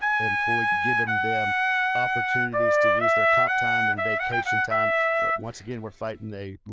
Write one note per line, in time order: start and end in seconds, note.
0.00 1.07 G#5
1.07 2.51 F#5
2.52 3.00 D5
3.00 3.47 E5
3.47 3.95 F#5
3.97 4.19 E5
4.19 4.31 F#5
4.31 4.43 G5
4.45 4.69 F#5
4.70 5.42 E5